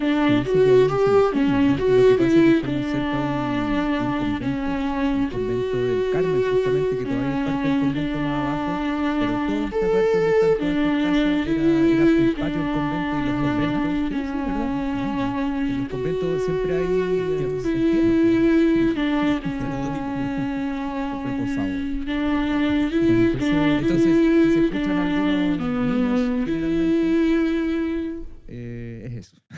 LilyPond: \new Staff \with { instrumentName = "viola" } { \time 4/4 \tempo 4 = 68 d'8 fis'8 g'8 cis'8 fis'8 e'8 d'4~ | d'4 cis'4 fis'2 | cis'4 d'2 a'4 | d'4 e'4 d'2 |
cis'2 fis'2 | e'4. d'8 cis'2~ | cis'4 d'4 e'8 d'8 e'4 | d'4 b4 e'2 | }